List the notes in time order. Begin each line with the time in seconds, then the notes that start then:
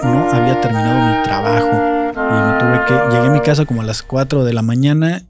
0.00 D4 F4 A#4 F5
0.69 D#4 G5
1.42 A#3 D4 F5
2.13 A3 C4 F4 D#5
2.83 A#3 D5